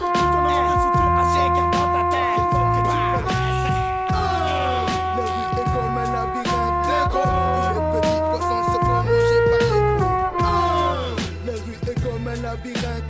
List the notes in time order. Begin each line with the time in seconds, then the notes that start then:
0.00 F4
3.25 F#4
6.45 F4
7.13 F#4
7.75 D#4
8.39 F4
9.06 A#4
9.69 G#4
9.99 F#4
10.33 F4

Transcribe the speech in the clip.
Retournement de situation, car dans ta tête, il faut que tu progresses. Oh La rue est comme un labyrinthe. Négro Où les petits poissons se font manger par les gros. Oh La rue est comme un labyrinthe.